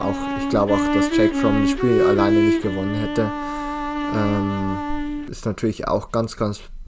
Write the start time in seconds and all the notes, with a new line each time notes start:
0.00 C#4
0.68 D4
1.10 E4
1.31 C#4
1.78 F#4
2.16 E4
2.64 D4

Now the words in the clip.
auch, ich glaube auch, dass Jake Fromm das Spiel alleine nicht gewonnen hätte. Ähm, ist natürlich auch ganz, ganz